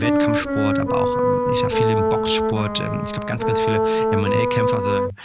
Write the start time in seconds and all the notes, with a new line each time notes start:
0.00 D4
0.43 C#4
0.85 B3
1.69 A3
2.53 G#3
3.38 A3
4.23 B3